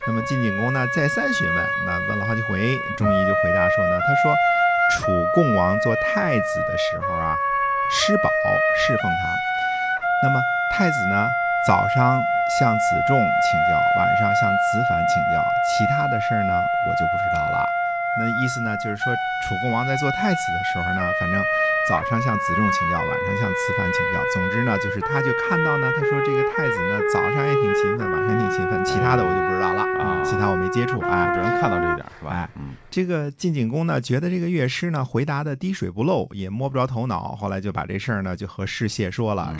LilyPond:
\new Staff \with { instrumentName = "trumpet" } { \time 4/4 \tempo 4 = 60 cis''2. dis''4 | f''4 dis''2 cis''4 | dis''4 fis''4 f''2~ | f''1~ |
f''2. fis''4~ | fis''4 dis''4 cis''4 b'4~ | b'4 ais'4 gis'8 ais'16 b'16 gis'4 | fis'2. f'4 | }